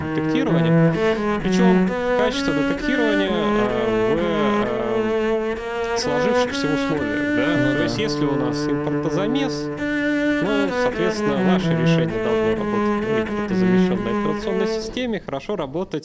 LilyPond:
\new Staff \with { instrumentName = "cello" } { \time 4/4 \tempo 4 = 129 dis4 e4 a8 gis8 fis4 | b4 cis'4 d'4 gis4 | a4 gis4 a2 | ais4 b4 cis'4 d'4~ |
d'4 d2.~ | d4 d'4. cis'8 b8 a8 | gis8 fis8 e4 a4 gis4 | a8 gis8 fis4 gis4 a4 | }